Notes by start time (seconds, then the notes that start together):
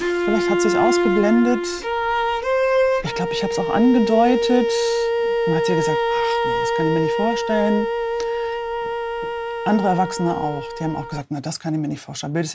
0.00 F4
1.82 A#4
2.42 C5
3.05 A#4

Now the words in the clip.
Vielleicht hat sie es ausgeblendet. Ich glaube, ich habe es auch angedeutet. Und hat sie gesagt, ach nee, das kann ich mir nicht vorstellen. Andere Erwachsene auch, die haben auch gesagt, na das kann ich mir nicht vorstellen, bildest